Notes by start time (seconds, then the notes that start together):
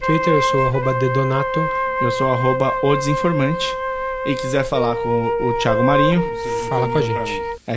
0.01 C5
0.72 B4
0.82 C5
4.73 A#4
5.66 C5
6.15 A#4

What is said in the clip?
Twitter, eu sou arroba dedonato. Eu sou arroba o desinformante. E quiser falar com o Thiago Marinho, Fala com a gente. a